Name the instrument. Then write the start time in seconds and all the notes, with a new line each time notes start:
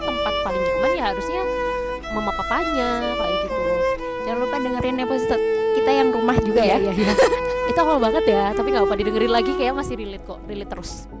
violin
0.00 D5
0.47 C5
1.00 B4
2.03 E5
3.00 D5
3.47 C5
3.99 B4
4.98 A4
6.98 B4
7.97 A4
8.51 G4
8.99 F#4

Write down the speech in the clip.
tempat paling nyaman ya harusnya mama papanya kayak gitu loh Jangan lupa dengerin episode kita yang rumah juga ya. Iya, iya, iya. itu awal banget ya tapi nggak apa didengerin lagi kayak masih relate kok relate terus